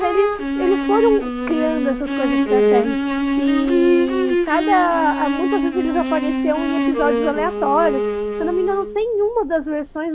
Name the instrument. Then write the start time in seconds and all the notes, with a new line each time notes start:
viola
0.00 G#4
0.39 C#4
1.20 B3
2.07 C#4
2.46 G#3
2.83 C#4
3.46 D#4
3.67 F4
4.08 F#4
4.28 F4
4.46 D#4
4.91 C#4
5.71 C4
6.54 C#4
6.94 A#3
7.32 G#3